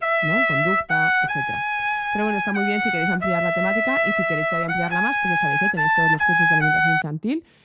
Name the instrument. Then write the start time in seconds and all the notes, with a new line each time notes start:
trumpet
0.01 E5
0.89 F#5
1.27 G#5
2.54 F#5
3.20 E5
4.68 F#5
4.90 G#5
5.76 A5
6.18 G#5
6.61 F#5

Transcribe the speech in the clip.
¿no? Conducta, etcétera. Pero bueno, está muy bien si queréis ampliar la temática y si queréis todavía ampliarla más, pues ya sabéis, ¿eh? tenéis todos los cursos de alimentación infantil,